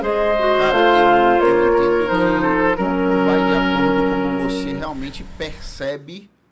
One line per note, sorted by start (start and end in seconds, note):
0.00 0.70 G#3
0.00 0.34 G#4
0.00 1.72 C5
0.00 0.71 D#5
0.38 0.72 F#4
0.71 1.39 A3
0.71 2.05 F4
0.71 1.40 F5
1.39 2.08 A#3
1.39 2.08 C#5
1.72 2.41 A#4
2.05 2.78 F3
2.05 2.74 D#4
2.05 2.76 C5
2.42 2.76 A4
2.76 4.85 F#3
2.76 4.85 C#4
2.76 4.82 A#4
2.76 4.84 A#4